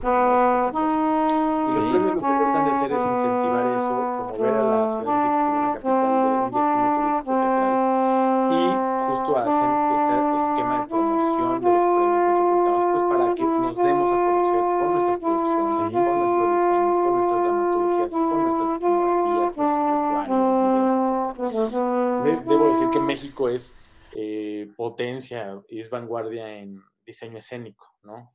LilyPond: \new Staff \with { instrumentName = "saxophone" } { \time 4/4 \tempo 4 = 83 b4 dis'2 cis'4 | b2 a4 d'4 | c'4 d'4 c'2~ | c'4 d'2 e'4 |
f'2~ f'8 e'8 f'4~ | f'4 e'4 f'2~ | f'4 e'4 f'4 d'4 | c'4. b16 a16 b4 e'4 | }